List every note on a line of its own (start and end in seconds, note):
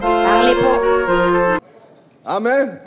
0.00 0.53 A3
0.00 0.79 F4
0.00 0.79 C5
0.00 0.54 F5
0.54 1.06 A#3
0.54 1.07 C#5
0.79 1.05 F#4
0.79 1.32 A#4
1.06 1.59 F3
1.06 1.45 F4
1.06 1.59 C5
1.32 1.58 A4
1.46 1.59 D#4